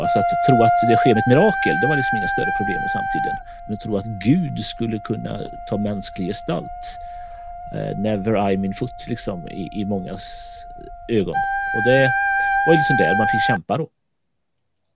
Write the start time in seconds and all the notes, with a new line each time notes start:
0.00 F5
1.13 G5
3.40 F5
11.32 G5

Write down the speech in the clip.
Alltså att tro att det sker med ett mirakel, det var liksom inga större problem i samtiden. Men att tro att Gud skulle kunna ta mänsklig gestalt, eh, never I min foot, liksom, i, i mångas ögon. Och det var ju liksom där man fick kämpa då.